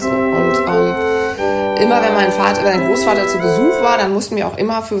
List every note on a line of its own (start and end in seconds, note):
0.00 0.34 C4
0.00 1.37 C4
0.00 0.68 G4
0.00 0.67 E5
0.35 0.69 B3
0.67 1.37 A3
0.67 1.36 A4
0.67 1.36 F#5
1.36 2.73 G3
1.36 2.73 D4
1.36 2.72 B4
1.36 2.72 G5
2.72 3.07 C4
2.72 4.08 E4
2.72 3.38 G4
2.72 3.39 E5
3.07 3.40 B3
3.38 4.08 A3
3.38 4.07 C5
3.38 4.08 F#5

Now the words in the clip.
So. Und ähm, immer wenn mein Vater, mein Großvater zu Besuch war, dann mussten wir auch immer für